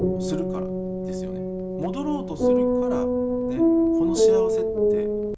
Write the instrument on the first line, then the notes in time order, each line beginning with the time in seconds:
tuba
0.00 F#3
2.40 B3
3.56 E4
4.15 A3
4.74 G#3